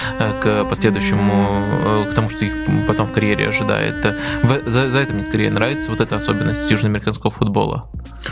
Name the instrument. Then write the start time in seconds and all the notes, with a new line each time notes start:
cello
0.00 C4
0.77 G3
1.51 D4
2.28 D#4
3.02 C4
3.77 D4
4.54 D#4
6.10 D4